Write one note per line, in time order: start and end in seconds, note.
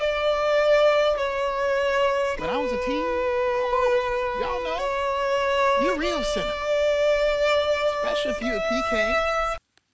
0.00 1.17 D5
1.17 2.37 C#5
2.38 4.77 B4
4.77 5.97 C#5
6.01 8.41 D5
8.42 9.58 E5